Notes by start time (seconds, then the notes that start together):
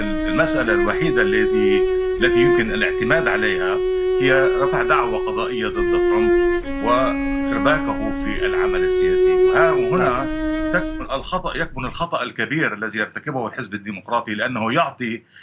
0.00 D#4
0.66 F4
0.89 F#4
2.19 F4
2.66 F#4
5.74 F4
6.63 C#4
8.37 F#4
10.16 D#4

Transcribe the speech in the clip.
المسألة الوحيدة التي التي يمكن الاعتماد عليها هي رفع دعوى قضائية ضد ترامب و ارباكه في العمل السياسي وهنا نعم. تكمن الخطا يكمن الخطأ الكبير الذي يرتكبه الحزب الديمقراطي لأنه يعطي